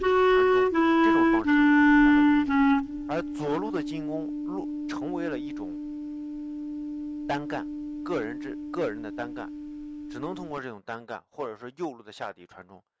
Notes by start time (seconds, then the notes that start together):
0.00 F#4
0.71 E4
1.44 D4
2.45 C#4
2.80 D4